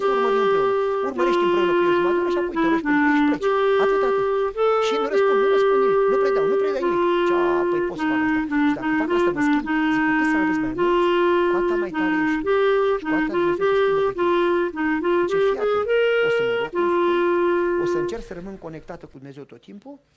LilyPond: \new Staff \with { instrumentName = "clarinet" } { \time 4/4 \tempo 4 = 106 g'2 f'2~ | f'8 e'8 d'4 g'2 | a'4 g'2. | f'2 dis'4 d'8 dis'8 |
f'8 d'8 dis'2 f'4~ | f'4 dis'4 g'4 dis'8 f'8 | g'4 f'4 dis'8 f'8 g'8 gis'8 | ais'4. f'2~ f'8 | }